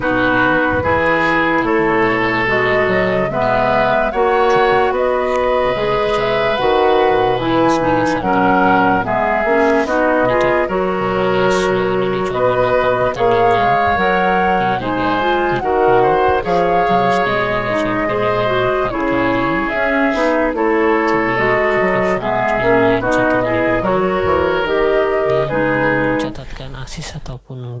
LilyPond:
<<
  \new Staff \with { instrumentName = "flute" } { \time 4/4 \tempo 4 = 73 b'2 cis''4 dis''4 | e''4 fis''4 dis''4. e''8 | fis''4 gis''4 fis''4 e''4 | dis''4 cis''2 dis''4 |
f''4 fis''4 gis''4 fis''4 | f''4 dis''2 cis''4 | e''4 cis''4 dis''4 e''4 | dis''4 cis''4 dis''4 b'4 | }
  \new Staff \with { instrumentName = "oboe" } { \time 4/4 fis'4 gis'4 a'2 | b'4 cis''4 b'2~ | b'2 ais'4 gis'4 | fis'8 gis'8 ais'2 b'4 |
cis''2 c''4 ais'8 c''8 | cis''2 c''4 gis'4~ | gis'4 a'2 gis'4 | fis'8 gis'8 ais'2 gis'4 | }
  \new Staff \with { instrumentName = "clarinet" } { \time 4/4 dis'4 e'2 fis'4 | b4 fis'2 gis'4 | fis'4 e'8 dis'8 cis'4 b8 cis'8 | dis'8 f'8 fis'2. |
gis'4 ais'4 dis'8 f'8 fis'4 | gis'4. dis'8 gis'8 fis'8 e'4 | cis'8 dis'8 e'4 fis'4 b8 cis'8 | dis'8 e'8 fis'4 g'4 dis'4 | }
  \new Staff \with { instrumentName = "bassoon" } { \time 4/4 b4 e4 a4 gis8 fis8 | gis4 ais4 b4 gis4 | dis4 e4 fis4 gis8 ais8 | b4 fis2 b4 |
ais8 gis8 fis4 gis4 dis4 | f8 fis8 gis2 cis4 | cis'8 b8 a4 gis8 fis8 gis8 ais8 | b4 fis8 e8 dis4 gis4 | }
>>